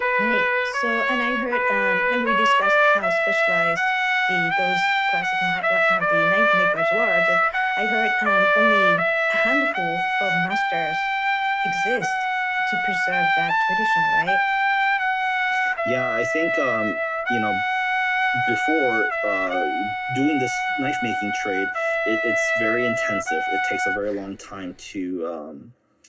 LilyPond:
\new Staff \with { instrumentName = "trumpet" } { \time 4/4 \tempo 4 = 80 b'4 cis''4 b'4 cis''8 d''8 | e''4 fis''4 g''4 fis''8 e''8 | d''4 e''4 fis''4 d''4 | e''4 fis''4 g''2 |
fis''4. g''8 a''4 g''4 | fis''4 e''2 fis''4~ | fis''4. e''8 fis''2~ | fis''4 e''2 fis''4 | }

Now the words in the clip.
right. So, and I heard um, we discussed how specialized the those classic uh, the knife makers were that I heard um, only a handful of masters exist to preserve that tradition, right? Yeah, I think um, you know before uh, doing this knife making trade, it, it's very intensive. It takes a very long time to um,